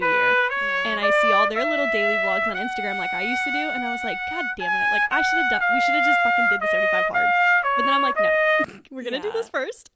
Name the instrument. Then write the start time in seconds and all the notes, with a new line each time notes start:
trumpet
0.00 B4
0.49 C#5
1.01 D5
1.54 E5
2.54 F#5
4.59 G#5
5.10 F#5
5.60 F5
6.60 D#5
7.13 F5
7.63 C#5
8.15 D#5